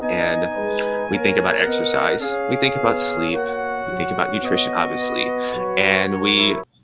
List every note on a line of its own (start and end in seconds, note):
0.00 0.56 B3
0.00 1.11 D#4
0.00 0.54 D#5
0.00 1.63 G#5
0.54 1.10 G#3
0.54 1.09 B4
1.10 1.66 A#3
1.10 2.21 A#4
1.10 1.66 C#5
1.63 2.19 B3
1.63 2.20 D#5
1.63 2.19 F#5
2.19 2.75 C#4
2.19 3.32 G#4
2.19 4.98 C#5
2.19 3.32 F5
2.80 3.30 B3
3.30 3.86 A#3
3.30 6.36 F#4
3.30 4.44 F#5
3.89 4.41 F#3
4.41 5.52 B3
4.41 5.55 D#5
4.98 6.09 B4
5.54 6.64 F#3
5.54 6.64 C#5
6.09 6.64 A#4
6.36 6.64 E4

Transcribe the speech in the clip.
and we think about exercise, we think about sleep, we think about nutrition, obviously, and we